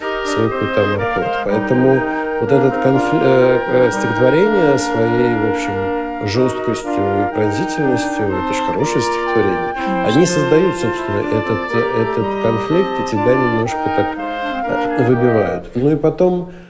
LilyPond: <<
  \new Staff \with { instrumentName = "flute" } { \time 4/4 \tempo 4 = 123 dis''2 f''4 g''4~ | g''4 f''2 g''4~ | g''4 f''2.~ | f''4 dis''4 f''4 g''4~ |
g''4 a''4 ais''4 g''4~ | g''4 a''2. | ais''2 a''2 | g''4 f''2 dis''4 | }
  \new Staff \with { instrumentName = "oboe" } { \time 4/4 ais'4 c''4 d''8 c''8 ais'4~ | ais'1~ | ais'1~ | ais'1~ |
ais'4 c''4 d''2 | c''2. d''4~ | d''4 dis''2 d''4 | ais'4 c''4 ais'8 gis'8 g'4 | }
  \new Staff \with { instrumentName = "clarinet" } { \time 4/4 g'4. gis'8 ais'4 dis'4~ | dis'4 d'8 dis'8 f'4. dis'16 d'16 | dis'4 d'2.~ | d'4 fis'4 f'4 dis'4~ |
dis'2 f'2 | e'4 f'2. | g'2. f'4 | dis'4. d'16 c'16 d'4 ais4 | }
  \new Staff \with { instrumentName = "bassoon" } { \time 4/4 dis'8 d'8 c'4 ais8 gis8 g8 f8 | dis4 ais8 c'8 d'8 ais8 dis8 f8 | g8 dis8 ais2.~ | ais4 dis'4 d'4 dis'4 |
d'4 c'4 ais2 | c'4 f4 f'8 e'8 d'8 c'8 | ais8 a8 g4 c'4 d'4 | dis'4 gis4 ais4 dis4 | }
>>